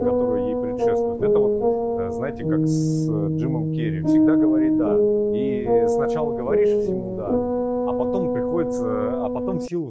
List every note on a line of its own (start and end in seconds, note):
0.00 0.79 B3
0.79 1.19 A#3
1.21 1.60 G#3
1.60 2.41 A#3
2.41 4.04 D#3
4.04 4.84 D#4
4.84 5.65 G#3
5.65 6.46 A#3
6.47 6.85 G#3
6.85 7.25 F#3
7.29 9.68 B3